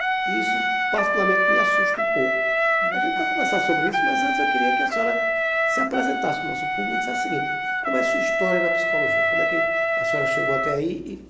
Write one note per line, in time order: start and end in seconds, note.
0.00 0.97 F#5
0.97 1.95 D5
1.97 2.92 E5
2.92 3.90 F#5
3.92 4.90 G5
4.90 5.89 E5
5.92 7.84 F#5
7.84 10.79 E5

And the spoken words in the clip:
E isso, particularmente, me assusta um pouco. A gente vai conversar sobre isso, mas antes eu queria que a senhora se apresentasse para o nosso público e dissesse o seguinte: como é a sua história na psicologia? Como é que a senhora chegou até aí